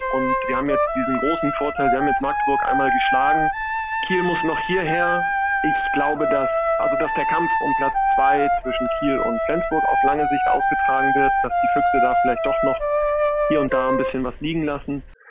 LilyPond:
\new Staff \with { instrumentName = "flute" } { \time 4/4 \tempo 4 = 136 c''4. d''8 e''2 | f''8 g''8 gis''4 g''2 | a''2. g''4~ | g''2 e''2 |
a''2 g''4 f''8 e''8~ | e''2 g''4 fis''4 | g''2 f''2 | e''4 d''2 c''4 | }